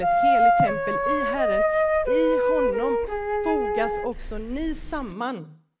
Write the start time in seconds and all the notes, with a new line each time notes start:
0.00 F5
0.66 C#5
1.35 D#5
2.05 B4
2.71 A#4
3.08 G#4